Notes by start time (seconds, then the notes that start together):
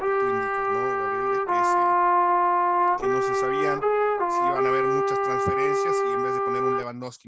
0.00 G4
1.47 F4
3.01 G4
3.81 G#4
4.19 F4
4.55 G4